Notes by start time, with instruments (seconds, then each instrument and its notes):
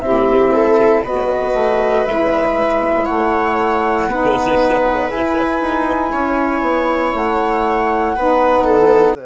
0.00 bassoon C4, saxophone E4, viola G4, flute E5
0.53 viola A4
1.03 bassoon B3, saxophone F#4, viola B4, flute D#5
1.53 bassoon A3
2.06 bassoon G#3, saxophone E4, flute E5
3.05 bassoon A3, viola C#5, flute F#5
4.08 bassoon B3, saxophone D#4, viola B4
5.09 bassoon E4, saxophone E4, flute G#5
5.60 bassoon D#4
6.11 bassoon C#4, viola C#5
6.61 bassoon B3
7.14 bassoon A3, flute F#5
8.15 bassoon B3, saxophone D#4, viola B4
8.64 viola A4